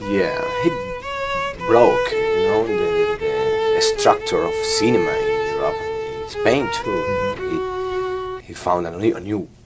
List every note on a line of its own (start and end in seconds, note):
0.00 1.01 B4
1.01 1.54 C#5
1.59 2.10 B4
2.10 2.62 A4
2.66 3.18 G#4
3.19 3.95 A4
3.95 4.19 G#4
4.19 6.30 A4
6.33 6.57 G#4
6.57 6.83 A#4
6.83 7.36 B4
7.38 8.40 F#4